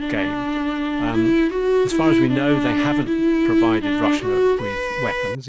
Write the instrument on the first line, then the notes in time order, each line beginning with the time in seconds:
viola
0.00 D4
1.13 E4
1.50 F#4
1.91 E4
2.29 D4
3.06 E4
3.81 D4
4.21 F#4
4.58 B4